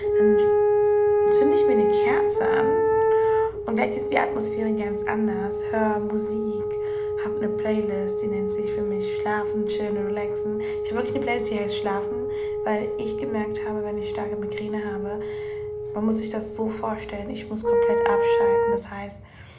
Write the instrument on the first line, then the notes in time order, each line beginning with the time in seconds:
horn
0.00 G#4
2.34 A4
3.53 G#4
17.63 A#4